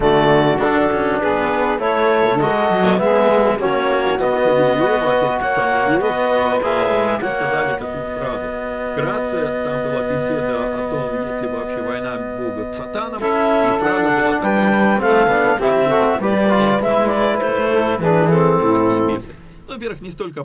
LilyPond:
<<
  \new Staff \with { instrumentName = "clarinet" } { \time 4/4 \tempo 4 = 100 d''4 a'4 b'4 cis''4 | dis''4 e''4 cis''4 dis''4~ | dis''4 fis''4 dis''4 e''4 | fis''4 dis''2.~ |
dis''1~ | dis''2 e''4 fis''4 | g''4 f''4 e''4 d''4 | e''8 d''8 c''4 b'8 a'4. | }
  \new Staff \with { instrumentName = "saxophone" } { \time 4/4 fis'2 gis'4 a'4~ | a'4 gis'4 fis'2 | b'4 cis''4 b'2 | cis''4 b'2.~ |
b'1~ | b'2 a'2 | b'4 a'4 g'8 a'8 b'4~ | b'4. a'8 gis'4 e'4 | }
  \new Staff \with { instrumentName = "trombone" } { \time 4/4 a4 d'2 e'4 | fis'4 b4 cis'4 b4 | fis'2. gis'4 | fis'1~ |
fis'1~ | fis'2 e'4 d'4~ | d'4 c'8 d'8 e'8 fis'8 g'8 f'8 | e'2 d'8 c'4. | }
  \new Staff \with { instrumentName = "cello" } { \time 4/4 d4 d'8 cis'8 b4 a4 | gis8 fis8 gis4 ais4 b4~ | b4 ais4 b4 ais8 gis8 | ais4 b2.~ |
b1~ | b2 cis'4 d'4 | g4 a8 b8 c'4 g4 | gis4 a4 e4 a,4 | }
>>